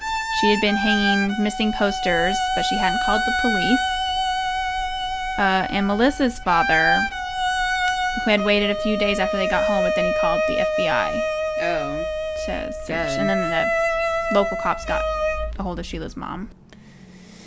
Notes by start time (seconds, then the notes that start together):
0.00 A5
0.65 G5
1.28 F#5
6.47 G5
7.10 F#5
8.37 D#5
12.92 E5
14.85 D#5